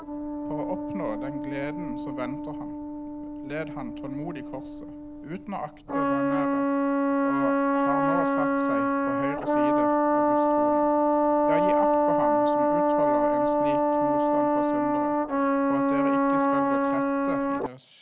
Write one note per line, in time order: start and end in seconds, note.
0.00 5.88 D4
5.88 9.41 C#4
9.42 15.28 D4
15.28 17.63 C#4